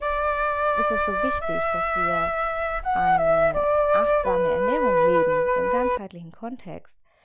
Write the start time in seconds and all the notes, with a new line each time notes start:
0.01 D5
1.41 E5
2.83 F#5
3.17 E5
3.53 D5
4.24 B4